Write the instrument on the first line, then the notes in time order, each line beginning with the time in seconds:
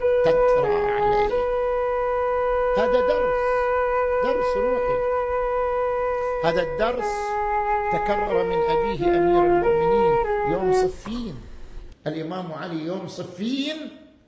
flute
0.00 B4
0.63 G#4
1.29 B4
6.98 G#4
8.29 A#4
8.98 F4
9.62 A#4
10.24 G#4
10.57 F#4